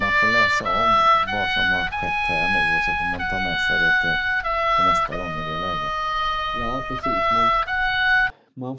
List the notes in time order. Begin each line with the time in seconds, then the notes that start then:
0.00 D5
0.64 E5
1.26 F#5
1.91 G#5
3.19 F#5
4.43 E5
5.11 D#5
7.02 E5
7.66 F#5